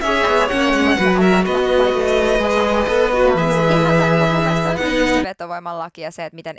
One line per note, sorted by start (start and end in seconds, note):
0.00 0.25 C#4
0.00 0.50 G#4
0.00 0.97 C#5
0.00 0.48 E5
0.26 0.50 B3
0.48 0.72 A#3
0.48 0.98 C#4
0.48 1.19 F#5
0.72 0.96 G#3
0.97 1.45 F#3
0.97 2.39 F#4
0.97 1.20 B4
1.20 1.44 A#4
1.20 1.44 E5
1.44 1.93 B3
1.44 5.24 B4
1.44 3.36 D#5
1.93 2.38 A3
2.38 2.86 G#3
2.38 2.86 G#4
2.87 3.34 B3
2.87 3.11 A4
3.13 3.36 F#4
3.34 4.77 E3
3.34 4.79 G#4
3.34 4.75 E5
4.75 5.24 B3
4.75 5.24 D#4
4.75 5.23 F#5